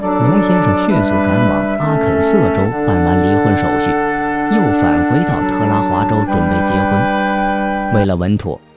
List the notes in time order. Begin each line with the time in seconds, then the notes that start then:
0.00 F#3 D4 A4 D5
0.88 G3 B4 E5
1.79 A3 C#4 A4
2.69 D3 D4 F#5
4.48 D4
5.38 F#3 A5
6.26 G3 B4 G5